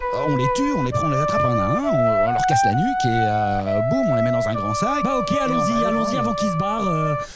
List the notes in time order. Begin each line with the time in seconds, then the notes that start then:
0.00 B4
0.90 D5
1.83 E5
2.27 F#5
2.50 G5
2.71 F#5
3.64 E5
4.53 D5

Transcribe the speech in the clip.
Euh, On les tue, on les prend, on les attrape un à un, on, on leur casse la nuque et euh, boum, on les met dans un grand sac. Bah ok, allons-y, les allons-y vendre. avant qu'ils se barrent. euh,